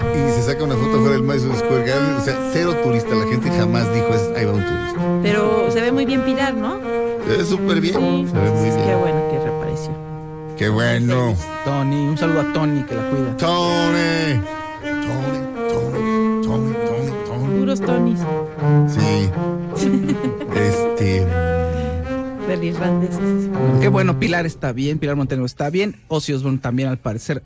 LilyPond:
\new Staff \with { instrumentName = "double bass" } { \time 4/4 \tempo 4 = 79 ais4 a4 ais8 cis'8 c'8 ais8 | a8 f8 ais4 f'8 f8 ais4 | c'4 ais8 gis8 g8 f8 dis4~ | dis2. dis'4 |
d'4 c'4 d'4 dis'8 d'8 | c'8 ais8 a4 ais8 gis8 g8 f8 | dis8 d8 dis8 f8 g8 gis8 ais4 | b4 c'8 gis8 f8 g8 c4 | }